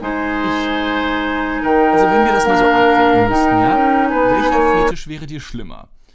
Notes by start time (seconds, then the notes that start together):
0.00 G#3 D#4 C5 G#5
1.61 D#3 A#4 G5
2.43 A#3 D4 F5
3.28 D#4 G5
3.70 C#4
4.07 B3 B4 G#5
4.50 A#3 C#5